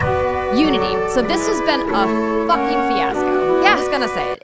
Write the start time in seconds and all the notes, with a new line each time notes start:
0.00 B3 F#4 B4 D5
0.61 F#3 A4
1.23 G#3 E4 B4
1.88 A3 A4 C#5
2.49 A#3 C#4 C#5 F#5
3.11 B3 D4 F#4 D5
3.45 E4
3.75 F#4 B4